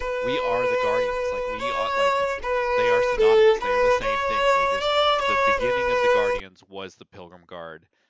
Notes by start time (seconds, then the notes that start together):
0.00 B4
1.59 C#5
2.42 B4
3.17 A4
3.60 B4
4.01 C#5
4.80 D5
5.19 C#5
5.58 B4